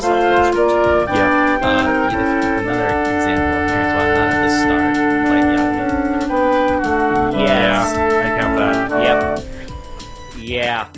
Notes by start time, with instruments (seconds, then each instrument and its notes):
0.00 bassoon A3, clarinet F4, oboe C5, flute F5
0.54 bassoon A#3, oboe A#4, flute D5
1.06 bassoon B3, clarinet D4, oboe D5, flute G5
1.58 bassoon C4, clarinet D#4, oboe C5
1.85 oboe A#4
2.09 bassoon C#4, clarinet E4, oboe A4
2.63 bassoon D4, clarinet D4, flute F#5
3.66 bassoon D3
5.21 bassoon D4
5.77 bassoon C#4
6.27 bassoon B3, oboe B4, flute G5
6.77 bassoon A3, oboe F#4, flute F#5
7.31 bassoon G3, oboe B4, flute E5
7.81 bassoon A3, oboe A4
8.37 bassoon A2, clarinet C#4
8.65 oboe G4
8.87 bassoon D3, clarinet A3, oboe F#4, flute D5